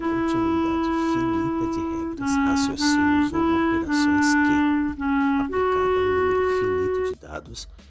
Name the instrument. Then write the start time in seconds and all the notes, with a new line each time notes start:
clarinet
0.00 E4
2.17 C#4
2.78 D4
3.30 E4
3.84 D4
4.96 C#4
5.49 F#4